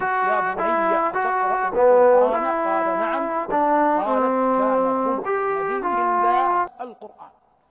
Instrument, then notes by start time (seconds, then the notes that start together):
trombone
0.00 F#4
0.58 E4
1.14 F#4
1.74 B3
2.32 E4
3.51 D4
4.05 C4
5.25 G4
5.82 F4